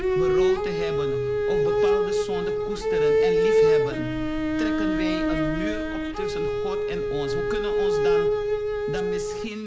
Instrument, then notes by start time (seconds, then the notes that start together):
viola
0.00 F#4
0.56 G#4
2.80 A4
3.91 D#4
6.14 G#4